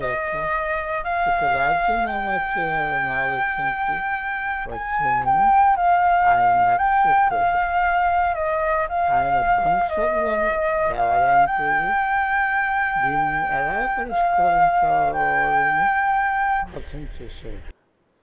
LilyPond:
\new Staff \with { instrumentName = "flute" } { \time 4/4 \tempo 4 = 115 dis''2 f''2 | g''1~ | g''4 gis''4 g''4 f''4~ | f''4 g''4 f''2 |
dis''4 f''2 dis''4~ | dis''4 f''4 g''2~ | g''2. f''4~ | f''4 g''2. | }